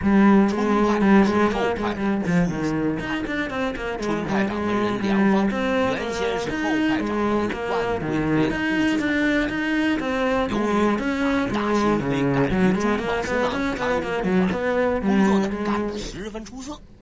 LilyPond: \new Staff \with { instrumentName = "cello" } { \time 4/4 \tempo 4 = 120 g4 gis4 g8 gis8 ais8 gis8 | g8 f8 dis4 dis'8 d'8 c'8 ais8 | gis8 g8 gis4 g4 c'4 | ais4 dis'4 gis4 ais4 |
dis4 dis'4 d'4 dis'4 | c'4 gis4 cis'4 gis4 | cis4 fis8 gis8 ais8 b8 cis'8 b8 | ais8 fis8 b4 g4 gis4 | }